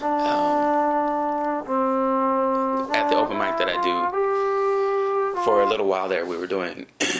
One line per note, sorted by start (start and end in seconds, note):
0.00 1.64 D4
1.65 2.88 C4
2.88 3.29 D4
3.30 3.71 E4
3.71 4.12 F4
4.12 5.34 G4
5.34 5.75 F4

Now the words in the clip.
Um, at the open mic that I do, for a little while there, we were doing